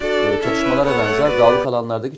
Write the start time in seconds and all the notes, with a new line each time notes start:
0.00 D4 F#4 A4 D5
0.41 C#4 E4 E5
0.62 B4
0.83 B3 A4 C#5 F#5
1.04 A3
1.24 B3 F#4 B4 D5
1.46 G4